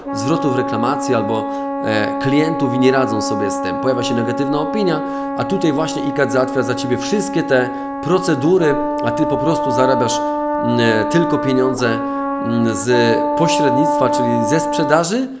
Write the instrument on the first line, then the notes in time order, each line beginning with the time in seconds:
trombone
0.00 C#4
8.56 D4
11.80 C#4
12.87 D4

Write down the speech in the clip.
zwrotów reklamacji albo e, klientów i nie radzą sobie z tym. Pojawia się negatywna opinia, a tutaj właśnie ICAT załatwia za Ciebie wszystkie te procedury, a Ty po prostu zarabiasz mm, e, tylko pieniądze z pośrednictwa, czyli ze sprzedaży,